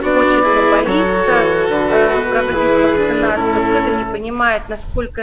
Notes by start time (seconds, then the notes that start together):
0.00 B3 D4 F#4 D5
0.43 E4 G#4
0.84 F#3 F#4 A4 C#5
1.28 E3
1.68 D3 B4
2.12 B2
2.49 E3 E4 G#4
2.96 D4
3.34 A2 C#4 E4 A4